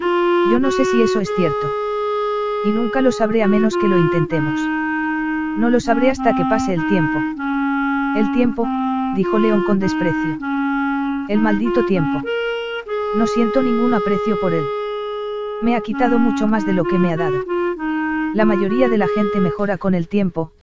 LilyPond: \new Staff \with { instrumentName = "clarinet" } { \time 4/4 \tempo 4 = 98 f'4 fis'4 gis'2~ | gis'4. fis'8 f'4 dis'4~ | dis'4. cis'8 c'4 dis'4 | cis'2 c'4 f'4 |
dis'4 cis'4. dis'8 f'8 cis'8 | ais'4 gis'2.~ | gis'2 cis'4 dis'8 f'8 | fis'8 f'8 dis'4 f'8 fis'8 gis'4 | }